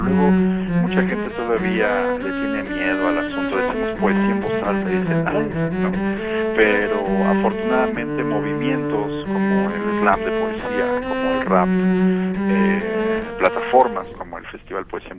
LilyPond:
\new Staff \with { instrumentName = "cello" } { \time 4/4 \tempo 4 = 136 fis4. f8 fis8 gis8 ais8 fis8 | b4 cis'4 d'4. cis'8 | b8 a8 g4 a8 g8 fis8 e8 | d8 e8 fis8 g8 a4 b8 a8 |
g4 a4 d2~ | d4 g4 gis4 a4 | b4 c'4 fis2 | g4 a4 ais2 | }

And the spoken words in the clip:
luego mucha gente todavía le tiene miedo al asunto. Decimos poesía en voz alta y dicen, ay, ¿no? Pero afortunadamente movimientos como el slam de poesía, como el rap, eh, plataformas como el Festival Poesía en